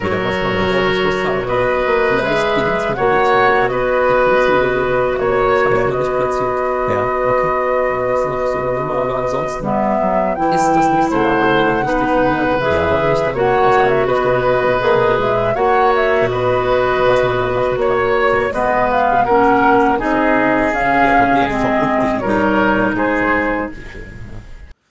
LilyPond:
<<
  \new Staff \with { instrumentName = "flute" } { \time 4/4 \tempo 4 = 81 cis''2 dis''4 e''4 | fis''4 dis''2 cis''4 | dis''1~ | dis''4 e''4 g''4 fis''4~ |
fis''4 e''4 fis''8. e''16 dis''4~ | dis''8 e''8 fis''8 e''8 dis''2 | cis''4 dis''8 f''8 fis''4 dis''4 | f''4 dis''4 cis''4 c''4 | }
  \new Staff \with { instrumentName = "oboe" } { \time 4/4 ais'2 b'2 | cis''4 b'2 cis''4 | b'1~ | b'2. c''4 |
b'2 cis''4 b'4~ | b'4 cis''4 b'2 | cis''4 b'4 ais'4 gis'4~ | gis'2 ais'4 gis'4 | }
  \new Staff \with { instrumentName = "clarinet" } { \time 4/4 fis'2. gis'4 | fis'1~ | fis'1~ | fis'4 b4 e'2 |
dis'4 gis'4 fis'2 | gis'4 fis'2.~ | fis'4 b4 cis'4 dis'4 | cis'4 c'4 dis'2 | }
  \new Staff \with { instrumentName = "bassoon" } { \time 4/4 fis2 b8 ais8 gis4 | ais4 b2 ais4 | b1~ | b4 g8 fis8 e4 a4 |
b4 e4 ais4 b4 | ais8 gis8 ais4 b2 | ais4 gis4 ais4 c'4 | cis'4 gis4 g4 gis4 | }
>>